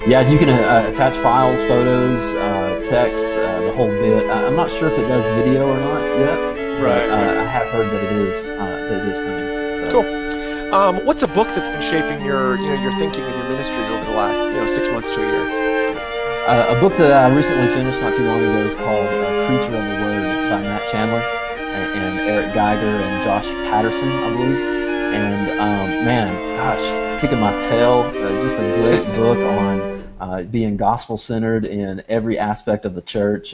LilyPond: <<
  \new Staff \with { instrumentName = "violin" } { \time 4/4 \tempo 4 = 64 c''4 e''4. d''8 cis''4 | b'4 cis''4 d''4 e''4~ | e''4 fis''2. | g''4 ais''4 a''2 |
g''4 f''4 gis''4 g''4 | f''4 g''4 f''4 g''4 | gis''4 ais''4. gis''8 g''4 | f''2 dis''4 d''4 | }
  \new Staff \with { instrumentName = "violin" } { \time 4/4 a'4 b'8 a'8 b'4 a'4 | b'4 a'4 gis'4 a'4 | cis''4 d''2.~ | d''2 dis''4 d''8 c''8 |
ais'8 c''8 d''4 c''4 ais'4 | c''8 d''8 dis''4 d''4 dis''4~ | dis''4 d''4 ais'2 | c''4 d''4 g'8 a'8 b'4 | }
  \new Staff \with { instrumentName = "viola" } { \time 4/4 e'1~ | e'2 d'4 cis'8 e'8 | a'1 | d'4 g'4. dis'8 f'4 |
g'8 a'8 ais'4 dis'8 f'8 g'4 | gis'4 ais'2. | dis'4 f'2 dis'4~ | dis'4 d'4 dis'8 f'8 g'4 | }
  \new Staff \with { instrumentName = "cello" } { \time 4/4 a4 gis2 a4 | gis4 a4 b4 cis'4 | a4 d'2. | ais8 a8 g4 c'4 d'4 |
dis'4 ais4 c'8 d'8 dis'4 | gis4 dis'4 ais4 dis'4 | c'4 cis'4 d'4 dis'4 | a4 b4 c'4 g4 | }
>>